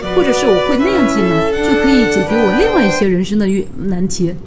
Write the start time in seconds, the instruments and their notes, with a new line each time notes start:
0.00 double bass B3, horn F#4, violin B4 D5
0.76 double bass C#4, horn E4, violin E5
1.14 violin A4
1.52 horn D4, double bass D4, violin F#5
2.26 double bass B3, violin B4 G5
2.66 violin C5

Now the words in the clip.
或者是我会那样技能，就可以解决我另外一些人生的难题。